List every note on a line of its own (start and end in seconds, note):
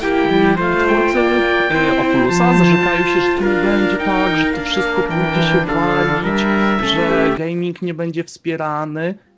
0.00 0.29 A#3
0.00 0.57 E4
0.00 0.56 G4
0.00 0.57 G5
0.29 0.57 G3
0.56 1.13 A3
0.56 1.70 F4
0.56 1.13 C5
0.56 0.87 F5
0.87 2.28 G5
1.13 1.70 A#3
1.13 1.72 D5
1.71 2.29 C4
1.71 2.28 E4
1.71 3.41 C5
2.28 2.81 F3
2.28 3.96 F4
2.28 3.42 A5
2.81 3.37 F4
3.41 4.00 D4
3.41 5.67 A#4
3.41 3.98 F5
3.96 4.53 D#4
3.96 4.52 G5
4.52 5.09 A#3
4.52 6.80 D4
4.52 5.09 F5
5.09 5.65 E3
5.09 5.66 G5
5.67 6.22 D3
5.67 6.23 A4
5.67 6.23 F5
6.22 6.79 G3
6.22 6.79 A#4
6.22 7.37 E5
6.80 7.37 A3
6.80 7.37 C#4
6.80 7.09 A4
7.09 7.37 G4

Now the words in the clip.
I twórcy y, Oculusa zarzekają się, że to nie będzie tak, że to wszystko pójdzie się walić, że gaming nie będzie wspierany.